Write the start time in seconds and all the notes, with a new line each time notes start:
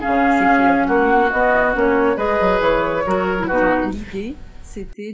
0.00 C#3 C#4 G#4 F5
0.44 C#4
0.86 A#3 F#4 F#5
1.30 B3 D#5
1.73 A#3 C#4 C#5
2.16 G#3 G#4 B4 D#5
2.40 F#3
2.60 E3 C#5
3.06 F#3 F#4 A#4
3.38 E4
3.46 B2 D#4 F#4 B4